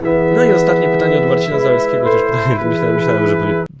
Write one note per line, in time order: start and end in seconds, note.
0.00 1.49 E3
0.00 1.50 B3
0.00 1.50 G#4
0.00 2.05 E5
1.50 2.04 G#3
1.50 3.66 E4
1.50 2.29 B4
2.04 2.58 A3
2.04 2.58 C5
2.29 2.56 A4
2.58 3.66 E3
2.58 3.66 G#4
2.58 3.66 B4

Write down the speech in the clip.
no i ostatnie pytanie od Marcina Zaleskiego, chociaż pytanie, myślałem, myślałem że pewnie,